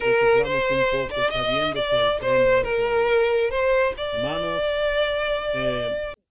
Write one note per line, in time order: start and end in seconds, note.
0.00 0.43 A#4
0.43 1.09 C5
1.10 1.30 D5
1.30 1.74 D#5
1.75 2.19 D5
2.21 2.63 C5
2.63 3.50 A#4
3.50 3.94 C5
3.97 6.14 D5